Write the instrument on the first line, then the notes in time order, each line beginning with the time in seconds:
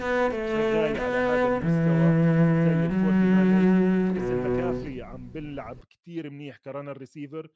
cello
0.00 B3
0.31 A3
0.97 B3
1.62 E3
2.89 F#3
4.18 B2